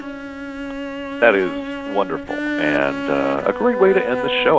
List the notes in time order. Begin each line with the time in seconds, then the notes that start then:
0.00 C#4
2.27 D4
2.82 C#4
3.41 B3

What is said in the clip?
That is wonderful and uh, a great way to end the show.